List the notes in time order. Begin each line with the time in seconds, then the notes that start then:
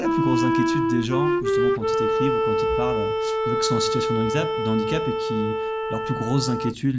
0.00 E4
1.08 F4
1.42 G4
1.79 A4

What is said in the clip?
la plus grosse inquiétude des gens, justement, quand ils t'écrivent ou quand ils te parlent, des gens qui sont en situation de handicap, et qui. leur plus grosse inquiétude